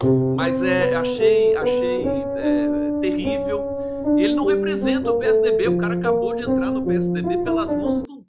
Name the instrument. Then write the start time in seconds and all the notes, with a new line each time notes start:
tuba
0.01 C3
0.39 C4
0.79 B3
1.18 A3
1.61 B3
2.03 C#4
2.41 D4
3.24 C#4
4.04 D4
4.42 G3
4.81 C4
5.04 A#3
5.23 A3
5.64 F3
6.04 A#3
6.46 C4
6.84 F3
7.24 F4
7.45 E4
7.68 D4
7.83 C4